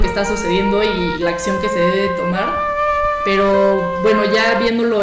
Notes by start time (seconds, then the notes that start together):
0.02 A#4
1.20 C5
2.33 D5
3.52 C5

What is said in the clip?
que está sucediendo y la acción que se debe tomar. Pero bueno, ya viéndolo